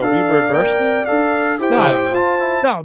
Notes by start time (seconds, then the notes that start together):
0.00 D4 A4 D5 F5
0.51 A#3 A#4 G5
0.78 C4
1.05 D4 A4 F5
1.59 E4 G4 C5 G5
2.10 F4 A5
2.39 E4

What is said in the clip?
Are we reversed? No, I don't know. No,